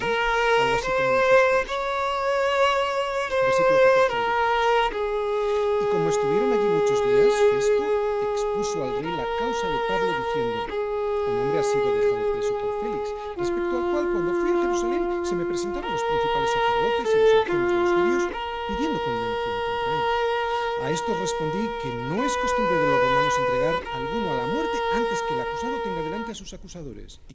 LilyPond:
\new Staff \with { instrumentName = "violin" } { \time 4/4 \tempo 4 = 73 ais'4 c''4 cis''2 | c''4 ais'4 gis'2~ | gis'2. ais'4~ | ais'4 gis'2.~ |
gis'16 f'2. ais'8.~ | ais'8. a'8 f'4 ais'4.~ ais'16~ | ais'2. b'4~ | b'4 ais'2. | }